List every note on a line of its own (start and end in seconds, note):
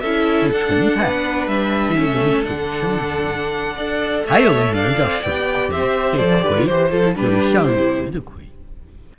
0.00 0.51 C#4
0.00 0.53 E4
0.00 0.98 A4
0.00 0.48 E5
0.51 0.99 D4
0.51 1.95 D4
0.51 1.47 F#5
0.98 1.46 B3
0.98 1.95 B4
1.46 1.95 G3
1.46 2.44 E5
1.95 2.45 A3
1.95 2.43 C#4
1.95 3.75 A4
2.43 3.77 D3
2.43 3.76 D4
2.43 4.26 F#5
3.75 4.24 D4
3.75 5.23 A4
3.75 4.23 D5
4.24 4.72 A3
4.24 4.74 C#5
4.24 4.73 E5
4.73 4.98 D4
4.73 5.71 D5
4.73 5.21 F5
4.98 5.22 C4
5.21 5.71 B3
5.21 6.18 G4
5.21 5.70 G5
5.71 6.19 C4
5.71 6.44 C5
5.71 6.17 E5
6.17 6.43 F3
6.17 6.40 A4
6.17 6.65 D5
6.40 6.67 D3
6.40 6.53 G4
6.40 6.68 B4
6.56 6.68 F4
6.65 6.92 E3
6.65 6.90 G4
6.65 6.90 C5
6.65 7.15 C5
6.90 7.15 F3
6.90 7.02 F4
6.90 7.14 A4
7.03 7.15 E4
7.15 7.63 G3
7.15 7.63 D4
7.15 8.12 G4
7.15 7.62 B4
7.62 8.12 C3
7.62 8.14 E4
7.62 8.11 C5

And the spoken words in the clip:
这纯菜是一种水生的植物，还有个名儿叫水葵，这葵就是向日葵的葵。